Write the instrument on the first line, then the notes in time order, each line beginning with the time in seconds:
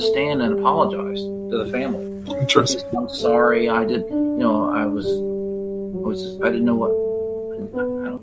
tuba
0.00 A3
0.44 G3
2.27 C#4
3.20 A3
4.10 D4
5.02 G3
5.93 F#3
6.38 G3
6.81 A3
7.73 B3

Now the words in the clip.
stand and apologized to the family. Interesting. I'm sorry. I did, you know, I was, I was, just, I didn't know what, I don't